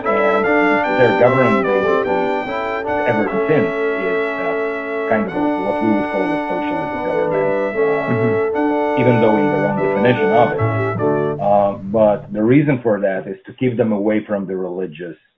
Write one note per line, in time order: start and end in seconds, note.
0.00 0.41 C#4
0.00 0.43 E4
0.00 0.82 A4
0.00 0.43 E5
0.43 0.85 D4
0.43 1.25 D4
0.43 0.83 F5
0.83 1.25 B3
0.83 2.45 G4
0.83 1.23 G5
1.23 1.63 C4
1.23 1.66 C4
1.23 1.63 E5
1.63 1.82 G3
1.63 1.83 B3
1.63 2.03 D5
1.82 2.02 A3
1.82 2.05 C4
2.04 2.44 B3
2.04 2.46 D4
2.04 2.85 G5
2.45 2.86 C#4
2.45 2.83 E4
2.45 6.91 A4
2.83 3.24 D4
2.83 3.26 D4
2.83 3.27 F#5
3.26 5.29 A3
3.26 5.31 C#4
3.26 5.27 E5
5.27 7.73 D4
5.27 6.70 D4
5.27 7.30 F#5
6.70 6.90 C#4
6.93 7.11 B3
6.93 7.75 B4
7.11 7.31 A3
7.31 7.71 G3
7.31 8.52 E5
7.73 8.54 A3
7.73 8.52 C#4
7.73 9.76 A4
8.52 10.54 D4
8.52 9.35 D4
8.52 9.75 F#5
9.35 9.76 D3
9.76 10.16 G3
9.76 10.16 B4
9.76 9.95 E5
9.95 10.04 F#5
10.04 10.14 G5
10.14 10.56 A3
10.14 10.75 A4
10.14 10.55 F#5
10.55 10.97 A2
10.55 10.95 C#4
10.55 10.97 E5
10.75 10.95 G4
10.97 11.38 D3
10.97 11.39 A3
10.97 11.39 F#4
10.97 11.38 D5